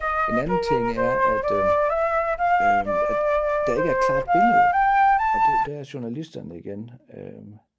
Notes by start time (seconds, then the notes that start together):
0.00 D#5
0.47 A#4
0.95 C5
1.42 D5
1.89 E5
2.37 F5
2.85 D5
3.76 C5
4.26 F5
4.72 G5
5.18 A5